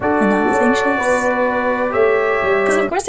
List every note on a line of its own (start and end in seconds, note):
0.00 0.48 D4
0.00 1.89 F#4
0.00 0.97 A4
0.00 1.92 D5
0.50 0.98 C#4
0.97 1.93 B3
0.97 1.93 B4
1.89 2.41 A3
1.89 2.86 G4
1.89 2.89 C#5
1.89 2.89 E5
2.42 2.90 G3